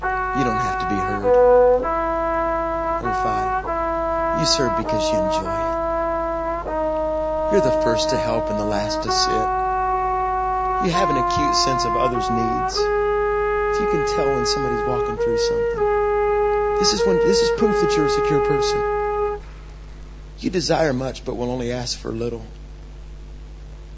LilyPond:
\new Staff \with { instrumentName = "trombone" } { \time 4/4 \tempo 4 = 99 fis'2 b4 e'4~ | e'4 fis'4 e'2 | dis'4 e'2 dis'4~ | dis'2. fis'4~ |
fis'2 f'2 | fis'4 gis'2.~ | gis'4 ais'4 gis'2 | ais'4 gis'2. | }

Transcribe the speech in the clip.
You don't have to be heard. Number five, you serve because you enjoy it. You're the first to help and the last to sit you have an acute sense of others' needs. You can tell when somebody's walking through something. This is when this is proof that you're a secure person. You desire much but will only ask for little.